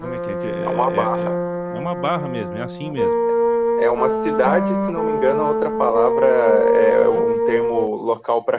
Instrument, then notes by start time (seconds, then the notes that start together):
bassoon
0.00 F3
2.96 A#3
3.95 A3
4.43 G3
4.94 A3
5.92 A#3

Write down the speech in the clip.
Como é que é? É, é uma é, barra. É, é, uma barra mesmo, é assim mesmo. É uma cidade, se não me engano, a outra palavra é um termo local para